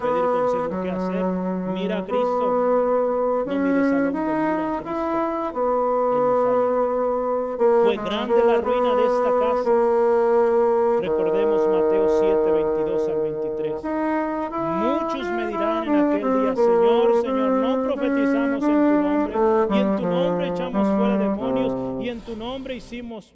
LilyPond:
\new Staff \with { instrumentName = "bassoon" } { \time 4/4 \tempo 4 = 87 b4 fis2 b4~ | b4 cis'4 dis'4 e'4 | b2. ais8 gis8 | ais8 b4. ais2 |
dis1 | dis'4 e'4 f'8 e'8 d'8 c'8 | ais4 c'4 cis'4 d'4 | a8 g8 f4 g4 c4 | }